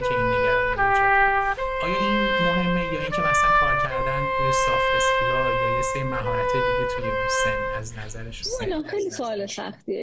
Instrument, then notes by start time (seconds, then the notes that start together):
oboe
0.00 B4
0.76 G4
1.57 C5
3.10 D5
3.90 C5
6.23 B4
7.01 C5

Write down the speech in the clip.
که این نگرانی رو ایجاد کنن آیا این مهمه یا اینکه مثلا کار کردن روی سافت اسکیلا یا یه سری مهارت دیگه توی اون سن از نظرش خیلی سوال سختیه.